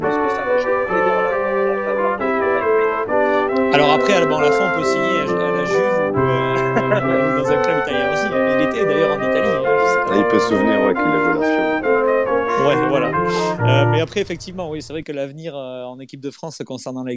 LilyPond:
<<
  \new Staff \with { instrumentName = "trumpet" } { \time 4/4 \tempo 4 = 137 d''1~ | d''4 e''8 d''8 c''4 d''4 | e''2 f''4 e''4 | d''2 c''2 |
e''4 fis''4 g''4 dis''4 | d''4 dis''4 f''4 d''4 | dis''4 f''4 g''4 f''8 dis''8 | cis''4 c''8 cis''16 dis''16 c''4 ais'4 | }
  \new Staff \with { instrumentName = "horn" } { \time 4/4 a'4 b'4 c''2 | b'4 g'4 a'4 g'4~ | g'2 a'4 e'4 | a'4 g'2. |
c''2 d''4 c''4 | b'4 c''2 ais'4~ | ais'8 a'8 ais'2 c''4~ | c''8 ais'4 a'16 g'16 a'4 f'4 | }
  \new Staff \with { instrumentName = "trombone" } { \time 4/4 fis'4. g'8 a'4 g'4~ | g'8 f'8 e'2 d'4 | c'1~ | c'4 b4 e'2 |
g'4 a'4 g'2~ | g'2 f'2 | dis'4 f'4 dis'4 c'4 | cis'8 f'8 fis'8 c'8 f'8 dis'8 d'4 | }
  \new Staff \with { instrumentName = "tuba" } { \time 4/4 d'8 cis'8 b4 fis4 g4~ | g4 c'8 b8 a4 b4 | c'4 b4 a4 g4 | f4 g4 c2 |
c'4 b8 a8 b4 c'4 | g4 c'8 ais8 a4 ais4 | c'4 d'4 dis'4 a4 | ais4 dis4 f4 ais,4 | }
>>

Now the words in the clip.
pense que ça va plaider en la, en la faveur de, de Mike Maignan. Alors après, Alban Lafont, on peut signer à la Juve ou, euh, ou, dans un club italien aussi. Hein. Il était d'ailleurs en Italie. Hein, ah, il peut se souvenir ouais, qu'il a joué la Fio. Donc... Euh. ouais, voilà. Euh, mais après, effectivement, oui, c'est vrai que l'avenir en équipe de France concernant les